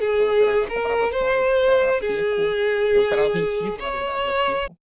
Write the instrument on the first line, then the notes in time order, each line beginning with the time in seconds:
violin
0.00 G#4
0.69 A#4
1.12 C5
2.00 G#4
3.79 C#5